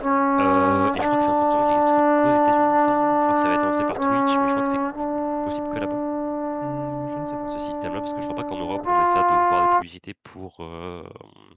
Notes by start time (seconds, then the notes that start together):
0.00 C#4
0.99 D4
3.95 C#4
4.94 D4
8.84 F4